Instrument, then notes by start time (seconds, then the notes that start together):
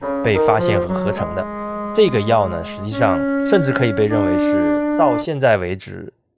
bassoon
0.01 C#3
0.33 D#3
0.57 F3
0.88 F#3
1.15 G#3
2.90 C#4
4.09 D4